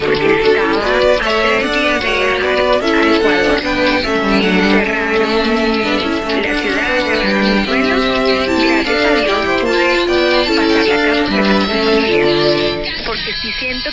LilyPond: <<
  \new Staff \with { instrumentName = "violin" } { \time 4/4 \tempo 4 = 149 a'2 d''4 e''4 | fis''2 d''4 e''4 | fis''4 g''4 e''4 fis''4 | e''1 |
fis''2 g''4 e''4~ | e''4 a''4 f''4 g''4 | a''4 g''4 a''8 g''8 f''4 | e''2 d''2 | }
  \new Staff \with { instrumentName = "violin" } { \time 4/4 fis'8 g'8 a'4 b'4 cis''4 | d''4 cis''4 b'4 a'4~ | a'4 b'4 a'2~ | a'1~ |
a'4 b'2 g'4~ | g'2 d''4. c''8~ | c''4 d''4 a'2 | b'4 a'2. | }
  \new Staff \with { instrumentName = "viola" } { \time 4/4 d'8 e'8 fis'8 e'8 fis'4 a'4~ | a'4 fis'2 e'4 | d'8 cis'8 d'4 cis'4 d'4 | cis'2~ cis'8 d'8 e'8 cis'8 |
d'2. c'4~ | c'4 e'4 a'4 g'4 | f'2 e'4 d'4~ | d'4 cis'4 f'2 | }
  \new Staff \with { instrumentName = "cello" } { \time 4/4 d4 d'8 cis'8 b4 a4 | d'4 ais4 b4 cis'4 | d'4 b4 a8 g8 fis8 g8 | a2~ a8 b8 cis'8 a8 |
d'8 cis'8 b8 a8 g4 c'4~ | c'2 d'4 e'4 | f'4 b4 cis'4 d'4 | g4 a4 d2 | }
>>